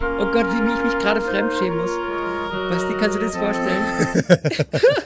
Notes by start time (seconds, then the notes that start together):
0.00 A#3 C#4 F4 A#4
1.24 D#4 C5
1.66 F4 A#4 C#5
2.07 G#3
2.49 F#3 F#4 D#5
3.32 F3 C4 A4